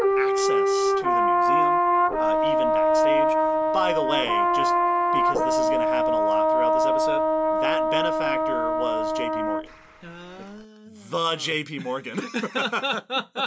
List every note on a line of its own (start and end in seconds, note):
0.00 1.03 G4
1.03 2.11 F4
2.12 4.26 D#4
4.28 5.35 F4
5.37 9.65 D#4